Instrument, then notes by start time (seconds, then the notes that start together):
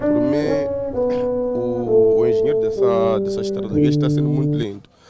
tuba
0.00 D4
0.47 C#4
0.93 B3
1.86 A3
2.76 G3
3.72 D3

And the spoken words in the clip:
Por mim, o, o engenheiro dessa, dessa estrada aqui está sendo muito lento.